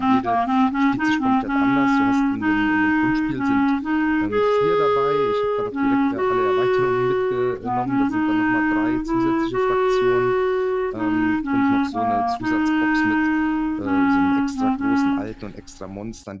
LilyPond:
\new Staff \with { instrumentName = "clarinet" } { \time 4/4 \tempo 4 = 126 c'8 ais8 c'8 cis'8 dis'8 c'8 cis'4~ | cis'4 dis'2 cis'4 | dis'4 gis'2. | cis'4 fis'2. |
b8 cis'8 dis'2 e'4 | fis'2. dis'4 | cis'4 ais4 dis'2~ | dis'4 cis'4. c'8 cis'4 | }